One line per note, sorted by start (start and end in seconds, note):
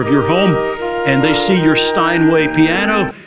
0.00 1.17 D#3
0.00 0.78 G4
0.00 2.72 A#4
0.00 0.78 D#5
0.78 1.95 F4
0.78 1.55 F5
1.17 1.56 D3
1.55 2.34 D#3
1.55 3.11 G5
1.96 2.13 D#4
2.13 2.33 D4
2.34 3.11 D#2
2.34 2.73 D#4
2.72 3.11 C4
2.72 3.11 A4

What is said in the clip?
of your home, and they see your Steinway piano,